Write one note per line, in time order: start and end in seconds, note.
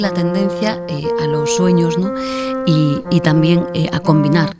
0.00 1.00 F3
1.01 2.01 A#3
2.01 3.01 C4
3.03 4.03 F3
4.03 4.52 G3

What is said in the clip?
la tendencia eh, a los sueños, ¿no? Y, y también eh, a combinar